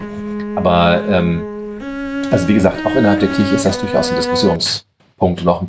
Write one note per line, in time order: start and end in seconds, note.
0.00 1.80 G#3
1.80 2.71 C#4
2.75 3.19 D#4
3.19 3.65 C#4
3.67 4.56 B3